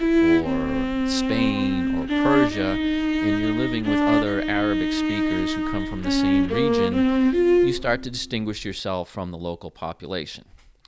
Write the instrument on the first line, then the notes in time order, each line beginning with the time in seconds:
viola
0.00 E4
0.43 C4
2.09 D4
2.50 D#4
3.85 D4
4.25 D#4
6.03 C#4
6.50 A#3
6.92 C4
7.32 F4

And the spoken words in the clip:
or Spain or Persia, and you're living with other Arabic speakers who come from the same region, you start to distinguish yourself from the local population.